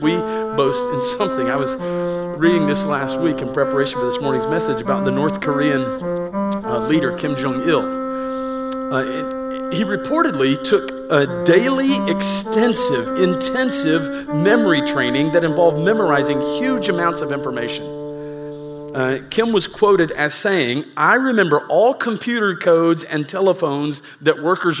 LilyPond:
\new Staff \with { instrumentName = "bassoon" } { \time 4/4 \tempo 4 = 100 a4 b4 c'4 f4 | g4 c4 c'8 b8 a4 | g4 c'4 f8 g8 a8 f8 | c'1~ |
c'2~ c'8. f4 g16~ | g8. a8 b8 c'4 cis'4 d'16~ | d'4.~ d'16 d2~ d16~ | d1 | }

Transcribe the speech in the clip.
We boast in something. I was reading this last week in preparation for this morning's message about the North Korean uh, leader, Kim Jong il. Uh, he reportedly took a daily, extensive, intensive memory training that involved memorizing huge amounts of information. Uh, Kim was quoted as saying, I remember all computer codes and telephones that workers